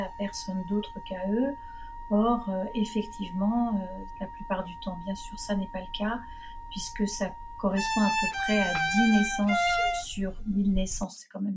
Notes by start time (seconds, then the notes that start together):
0.00 A#5
7.77 A5
8.33 G5
9.48 F5